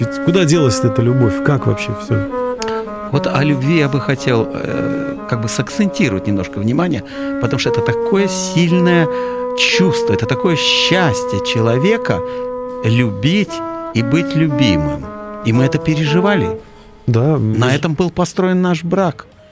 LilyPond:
\new Staff \with { instrumentName = "bassoon" } { \time 4/4 \tempo 4 = 116 cis'4 c'4 cis'4 gis4 | cis'8 b8 a8 gis8 fis4 gis4 | cis4 cis'4 gis4 cis4~ | cis4.~ cis16 cis'4 ais4 fis16~ |
fis8. b2 ais4 b16~ | b1~ | b2 e'4 cis'4 | d'4 gis4 e4 a4 | }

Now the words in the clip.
Ведь куда делась эта любовь? Как вообще все? Вот о любви я бы хотел э, как бы сакцентировать немножко внимание, потому что это такое сильное чувство, это такое счастье человека любить и быть любимым. И мы это переживали. Да. На этом был построен наш брак.